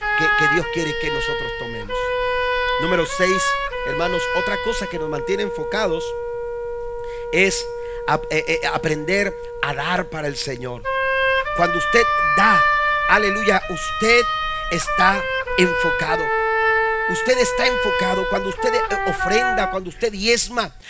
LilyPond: \new Staff \with { instrumentName = "oboe" } { \time 4/4 \tempo 4 = 97 gis'4 ais'2 b'4~ | b'4 cis''4 b'2 | ais'1~ | ais'1~ |
ais'4. c''4 d''4.~ | d''2 dis''2 | d''8 c''8 b'4 a'2 | b'2 a'8 g'8 fis'4 | }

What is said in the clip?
que, Dios quiere que nosotros tomemos. Número 6, hermanos, otra cosa que nos mantiene enfocados es aprender a dar para el Señor. Cuando usted da, aleluya, usted está enfocado. Usted está enfocado cuando usted eh, ofrenda, cuando usted diezma,